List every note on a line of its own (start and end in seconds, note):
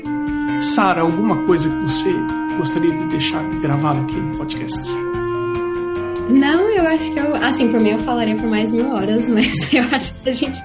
0.00 0.95 D4
0.95 4.82 D#4
4.83 6.76 F4
6.76 9.66 D#4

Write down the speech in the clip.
Sara, alguma coisa que você gostaria de deixar gravado aqui no podcast? Não, eu acho que eu. Assim, por mim eu falaria por mais mil horas, mas eu acho que a gente